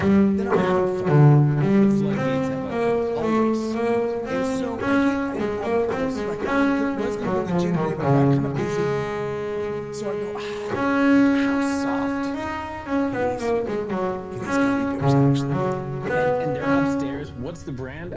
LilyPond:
\new Staff \with { instrumentName = "double bass" } { \time 4/4 \tempo 4 = 112 g4 fis4 d4 g4 | c'4 ais4 a4 ais4 | c'4 cis'4 gis8 ais8 c'8 gis8 | cis'4 gis8 fis8 f8 dis8 cis4 |
gis1 | cis'2. dis'4 | cis'8 b8 ais8 gis8 fis4 cis'4 | cis4 fis4 b4 cis'4 | }